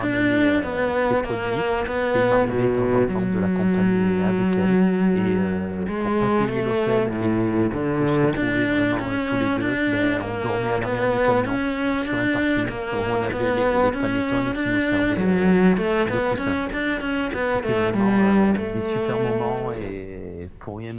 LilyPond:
\new Staff \with { instrumentName = "cello" } { \time 4/4 \tempo 4 = 97 d'4 b4 ais4 b4 | b,4 fis2.~ | fis4. gis4 a4 a,8~ | a,8 d4 d'4 cis'4 d'8~ |
d'8 ais4 b4 cis'4 d'8~ | d'8 ais4 b4 cis'4 d'8~ | d'8 fis4 a8 b8 cis'8 d'8 cis'8 | b8 a8 g4 a2 | }